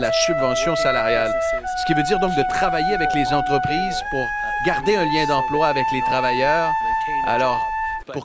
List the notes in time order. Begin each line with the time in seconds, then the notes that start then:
0.00 E5
1.61 F#5
4.00 G#5
4.81 A5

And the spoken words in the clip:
la subvention salariale, ce qui veut dire donc de travailler avec les entreprises pour garder un lien d'emploi avec les travailleurs. Alors, pour